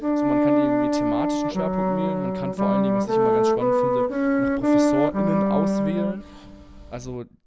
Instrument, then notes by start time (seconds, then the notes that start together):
bassoon
0.00 D4
1.54 F#3
2.56 G3
3.07 A3
3.58 B3
4.09 C#4
4.60 D4
5.13 G3